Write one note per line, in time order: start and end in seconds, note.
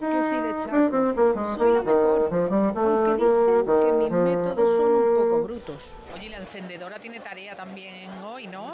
0.00 0.68 D#4
0.71 0.90 D4
0.90 1.13 C4
1.16 1.34 A#3
1.34 1.57 G#3
1.58 1.81 A#3
1.85 2.30 D#3
2.30 2.49 F3
2.49 2.72 G3
2.74 3.18 A3
3.18 3.64 A#3
3.65 4.09 D#3
4.09 4.55 F3
4.55 5.46 A#3